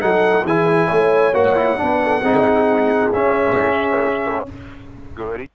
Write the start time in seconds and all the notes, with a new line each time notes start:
0.00 F#3 D#4 A4 F#5
0.43 E3 E4 G#4 G#5
0.91 A3 C#5
1.33 A#3 F#4 F#5
1.55 E4
1.77 B3 D4 B4
2.03 A4
2.21 C4 D#4 G#4
3.12 C#4 E5